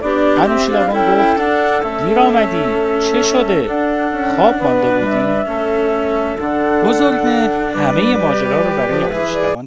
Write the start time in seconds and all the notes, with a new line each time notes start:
0.00 B3 D4 G4 D5
0.44 C4 E5
0.68 D4 F5
0.90 C#4 E4 A4 G5
1.36 D4 F#5
1.82 A3 C#4 E5
3.66 D4 F#5
4.12 C#4
4.58 B3 B4
4.99 G3 E5
5.45 A3 C#4 A4
6.38 D3 D4 F#5
7.72 G3 B4 D5
8.19 G4
8.89 F3
9.09 E3 G#4 E5
9.33 D5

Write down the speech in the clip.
انوشیروان گفت دیر آمدی چه شده؟ خواب مانده بودی؟ بزرگمهر همه ماجرا رو برای انوشیروان